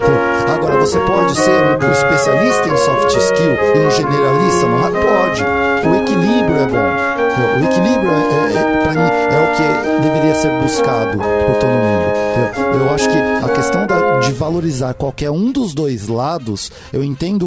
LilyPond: <<
  \new Staff \with { instrumentName = "trumpet" } { \time 4/4 \tempo 4 = 134 ais'4. c''8 cis''4 dis''4 | f''4 dis''4 cis''4 dis''4~ | dis''4 cis''2 dis''4 | f''4 gis''4. fis''8 f''4 |
g''4 gis''2 g''4 | f''2 g''2~ | g''4 gis''2. | f''8 fis''8 gis''4 fis''4 f''4 | }
  \new Staff \with { instrumentName = "horn" } { \time 4/4 f'2 ais'4 c''4 | cis''4. c''8 cis''2 | c''4 gis'2.~ | gis'1 |
ais'4 c''4 ais'2~ | ais'1~ | ais'4 c''2. | gis'2 cis''4 c''4 | }
  \new Staff \with { instrumentName = "trombone" } { \time 4/4 cis'4. c'8 ais8 cis'8 fis'4 | gis'4. fis'8 f'4 ais'4 | gis'8 fis'8 f'2 c'4 | cis'4 dis'8 cis'8 dis'4 cis'4~ |
cis'4 dis'4 f'4 dis'4 | d'2 dis'2 | cis'4 dis'2. | cis'4 dis'4 cis'4 f'4 | }
  \new Staff \with { instrumentName = "tuba" } { \time 4/4 ais4. gis8 fis8 f8 dis4 | cis4 gis4 ais8 gis8 fis4 | gis4 cis4 f4 gis4 | cis'4 c'2 cis'4 |
ais4 c'4 d'4 dis'4 | ais2 dis'2 | ais4 gis2. | cis'4 c'4 ais4 gis4 | }
>>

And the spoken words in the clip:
Agora, você pode ser um especialista em soft skill e um generalista no hard? Pode. O equilíbrio é bom. entendeu? O equilíbrio, é, é, para mim, é o que deveria ser buscado por todo mundo. entendeu? Eu acho que a questão da- de valorizar qualquer um dos dois lados, eu entendo